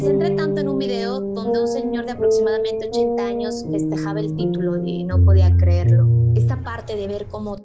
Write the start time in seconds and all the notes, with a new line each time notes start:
0.00 G3
1.43 A#3
2.18 A3
2.91 A#3
3.64 D#3
4.38 F3
5.09 F2
5.82 A#2